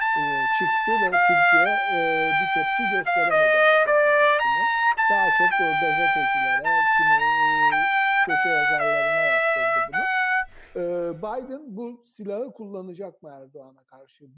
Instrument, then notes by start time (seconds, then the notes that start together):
trumpet
0.00 A5
1.12 F5
1.65 G5
3.05 F5
3.30 D#5
3.86 D5
4.39 A#5
4.97 A5
5.51 G5
6.64 A5
7.19 A#5
7.71 G5
8.28 F#5
8.79 E5
9.92 F#5